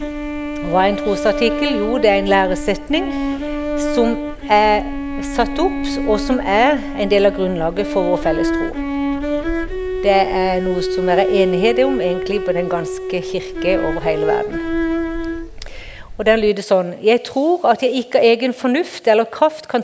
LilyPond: \new Staff \with { instrumentName = "viola" } { \time 4/4 \tempo 4 = 124 d'1~ | d'2 cis'4 d'4~ | d'4 cis'2.~ | cis'1 |
d'4 e'4 cis'4 d'8 e'8 | fis'1~ | fis'1 | e'4 gis'4 e'2 | }